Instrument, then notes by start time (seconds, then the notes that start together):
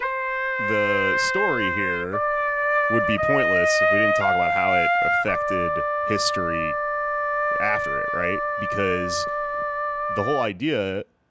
trumpet
0.00 C5
2.12 D5
3.17 D#5
4.21 F5
5.27 D5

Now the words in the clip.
the story here would be pointless if we didn't talk about how it affected history after it, right? Because the whole idea,